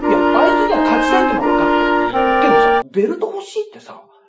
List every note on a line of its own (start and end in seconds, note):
0.00 0.71 D4
0.00 0.69 F4
0.00 0.70 A#4
0.00 0.72 A#5
0.69 1.39 D#4
0.69 1.07 D#4
0.69 1.40 C5
0.69 1.39 G#5
1.07 1.39 C4
1.39 2.10 D4
1.39 2.11 F4
1.39 2.12 A#4
1.39 2.10 A#5
2.11 2.47 C4
2.11 2.81 A#4
2.11 2.82 D5
2.11 2.82 G5
2.48 2.82 A#3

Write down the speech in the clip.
いや、あいつには勝ちたいってのはわかるよ。うん。でもさ、ベルト欲しいってさ、